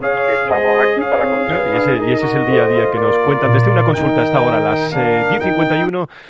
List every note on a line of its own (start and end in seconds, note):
0.00 0.49 C#4
0.00 2.21 G#4
0.00 0.46 C#5
0.00 0.51 F5
0.46 0.95 G#3
0.46 0.96 C5
0.46 1.00 D#5
0.95 1.20 C#4
0.95 1.49 C#5
0.95 1.98 F5
1.22 1.46 C4
1.47 1.71 C#4
1.47 1.98 B4
1.71 1.95 D4
1.97 2.46 D#4
1.97 2.46 A#4
1.97 2.95 D#5
2.21 2.70 F#4
2.46 2.95 A3
2.46 2.94 C5
2.73 3.94 F4
2.94 3.44 A#3
2.94 5.89 A#4
2.94 3.93 D5
3.44 3.94 A#2
3.93 4.90 D#3
3.93 4.92 D#4
3.93 4.91 G5
4.90 5.39 A#3
4.90 5.39 D4
4.90 5.40 F5
5.39 5.88 D#4
5.39 5.89 D#4
5.39 5.89 G5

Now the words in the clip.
que estamos aquí para continuar. y, ese, y ese es el día a día que nos cuentan desde una consulta hasta ahora, las eh, 10.51,